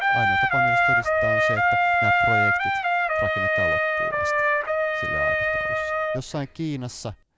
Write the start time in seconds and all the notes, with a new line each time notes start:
0.00 G5
0.50 F5
1.04 D#5
1.56 F5
2.59 G5
2.84 F5
3.09 D#5
4.11 D5
4.66 D#5